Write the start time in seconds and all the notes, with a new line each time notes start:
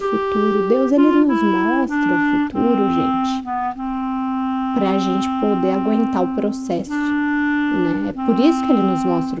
0.00 G4
0.95 F4
1.26 E4
1.87 D4
2.51 C4
3.43 B3
3.75 C4
6.87 D4
8.14 C4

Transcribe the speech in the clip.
futuro. Deus ele nos mostra o futuro, gente, para a gente poder aguentar o processo, né? É por isso que ele nos mostra